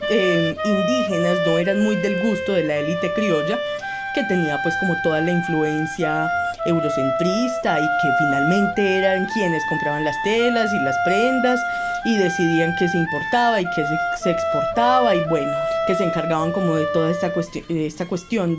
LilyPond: \new Staff \with { instrumentName = "clarinet" } { \time 4/4 \tempo 4 = 110 d''4 dis''4 d''4 c''4~ | c''4 d''2 g''4~ | g''2. f''4 | e''2 f''2 |
g''4 a''2 f''4~ | f''2 g''2 | a''4 f''4 e''4 d''4 | e''2 d''2 | }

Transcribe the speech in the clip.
eh, indígenas no eran muy del gusto de la élite criolla que tenía pues como toda la influencia eurocentrista y que finalmente eran quienes compraban las telas y las prendas y decidían qué se importaba y qué se, exportaba y bueno, que se encargaban como de toda esta, cuestión, esta cuestión